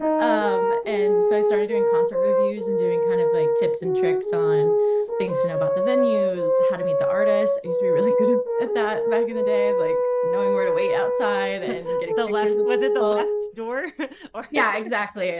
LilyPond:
\new Staff \with { instrumentName = "horn" } { \time 4/4 \tempo 4 = 142 dis'4 ais'4 gis'2 | ais'4 c''4 ais'2~ | ais'4 fis'4 gis'2 | ais'8 c''8 cis''2 c''4 |
cis''2 b'2 | ais'8 gis'8 ais'4 b'2~ | b'2.~ b'8 fis'8 | b'8 a'8 gis'2. | }